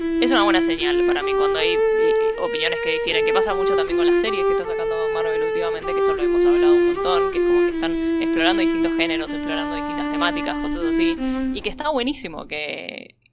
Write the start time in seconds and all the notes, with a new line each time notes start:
0.00 E4
0.80 F4
1.20 G4
1.58 A4
2.33 A#4
3.11 A4
3.48 G4
3.89 F4
4.25 G4
4.64 A4
5.83 G4
6.18 F4
6.95 G4
7.33 F4
7.71 E4
9.26 D4
10.80 E4
11.17 C4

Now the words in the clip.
es una buena señal para mí. Cuando hay opiniones que difieren, que pasa mucho también con las series que está sacando Marvel últimamente, que eso lo hemos hablado un montón, que es como que están explorando distintos géneros, explorando distintas temáticas, cosas así. Y que está buenísimo que,